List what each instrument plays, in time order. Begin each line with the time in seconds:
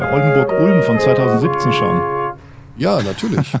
0.00 tuba G#3, trombone G#4, horn C#5, trumpet F5
0.48 tuba F#3, trombone A#4, trumpet D#5
0.95 trombone G#4, horn C5
1.01 tuba G#3
1.18 trombone F#4
1.40 tuba C#3, trombone F4, horn G#4, trumpet C#5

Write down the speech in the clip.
äh, Oldenburg-Ulm von 2017 schauen. Ja, natürlich.